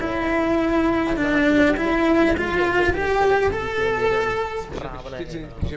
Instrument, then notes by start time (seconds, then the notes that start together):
cello
0.00 E4
1.17 D4
1.76 E4
2.36 F4
2.93 G4
3.50 A4